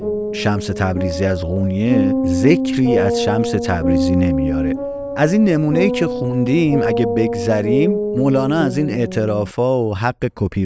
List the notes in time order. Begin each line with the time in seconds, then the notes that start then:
0.00 G#3
0.94 C#4
1.88 C4
2.84 A#3
3.81 C4
4.74 C#4
5.71 B3
6.70 A#3
7.61 G#3
8.57 F#3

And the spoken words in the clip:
شمس تبریزی از غونیه ذکری از شمس تبریزی نمیاره. از این نمونه ای که خوندیم اگه بگذریم مولانا از این اعترافا و حق کپی